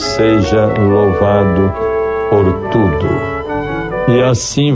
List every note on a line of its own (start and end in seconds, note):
0.00 0.23 C#4
0.00 0.42 G#4
0.00 0.88 C#5
0.00 0.44 E5
0.23 0.42 B3
0.42 0.85 A#3
0.42 1.28 F#4
0.42 0.66 F#5
0.68 0.88 E5
0.88 1.09 B3
0.88 1.73 B4
0.88 1.73 D5
1.09 1.27 A3
1.27 1.71 G#3
1.34 2.62 E4
1.73 2.38 A3
1.73 4.10 A4
1.73 2.60 C#5
2.38 2.60 G3
2.60 3.03 F#3
2.60 3.01 A3
2.60 3.01 D5
3.01 3.46 C#3
3.01 3.44 C#4
3.01 3.44 E5
3.45 3.68 D3
3.45 3.65 D4
3.45 3.90 F#5
3.65 3.90 E3
3.65 3.86 C#4
3.89 4.12 F#3
3.89 4.30 B3
3.89 4.30 D5
4.10 4.30 G#3
4.10 4.30 B4